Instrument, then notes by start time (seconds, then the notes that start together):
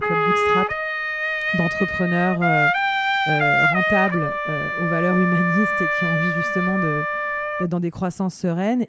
trumpet
0.01 G#4
0.68 D#5
2.40 F5
2.74 G5
3.40 F5
3.74 D#5
4.10 D5